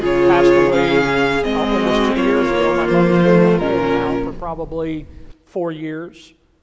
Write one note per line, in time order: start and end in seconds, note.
0.00 1.43 C#3
0.00 0.70 F4
0.00 1.79 G#4
0.00 0.72 C#5
0.70 1.41 C#4
0.70 1.43 F5
1.43 2.16 G#3
1.43 2.50 C4
1.43 2.15 D#5
1.80 2.14 F#4
2.14 2.87 A#3
2.14 4.29 F4
2.14 2.87 C#5
2.53 3.24 A#3
2.88 3.58 F3
2.88 3.57 C5
3.24 3.60 A3
3.57 4.30 A#2
3.57 4.32 C#4
3.57 4.28 A#4